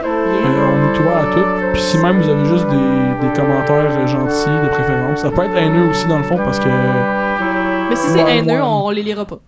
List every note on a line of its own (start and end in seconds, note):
0.00 0.54 A3
0.00 1.05 E4
0.00 2.67 A4
0.00 1.06 C5
0.54 1.04 G3
1.04 2.09 F#3
1.04 7.37 D4
1.04 1.59 D5
1.60 2.13 C5
2.11 3.16 G3
2.11 3.18 B4
2.67 4.24 G4
3.17 5.27 D3
3.17 6.33 A4
4.24 5.29 F#4
5.30 6.34 F#3
5.30 6.36 A4
6.33 7.38 G3
6.33 8.44 G4
6.33 7.38 B4
7.38 7.91 F#3
7.38 8.43 E4
7.38 8.44 C#5
7.91 8.44 E3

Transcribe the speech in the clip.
Yeah. Euh, on est ouvert à tout. Puis si même vous avez juste des, des commentaires gentils de préférence, ça peut être haineux aussi dans le fond parce que Mais si c'est ouais, haineux, moi- on, on les lira pas.